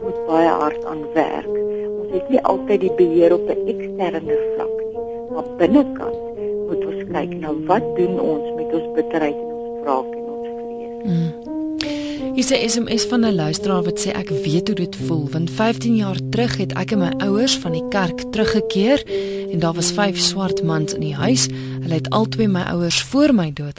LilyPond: \new Staff \with { instrumentName = "tuba" } { \time 4/4 \tempo 4 = 85 ais2 gis4 cis'8 c'8 | ais8 gis8 g4 a4 ais8 b8 | c'8 ais8 gis8 g8 f8 dis8 ais4~ | ais1~ |
ais16 dis'8 d'8 c'8 ais8 gis8 g8 gis8.~ | gis16 g4 c2~ c8. | c'4 b4 a4 g4 | f4 g4 c2 | }